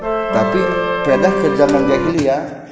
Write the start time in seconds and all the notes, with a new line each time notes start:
0.00 A3 A4 C5 E5
0.29 G3
0.54 F3 D5
1.08 G3 G4
1.58 G2 B4
1.87 F4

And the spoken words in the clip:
tapi pedah ke zaman jahiliyah